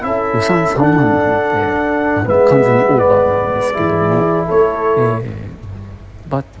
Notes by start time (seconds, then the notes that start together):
0.00 C#4 E4 A4 E5
0.76 D4 F#5
2.25 G#3 B3 B4 E5
2.98 D5
3.73 E3 E4 G#4
4.46 A3 A4 C#5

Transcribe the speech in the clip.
予算3万なので あの完全にオーバーなんですけども、えー、バッ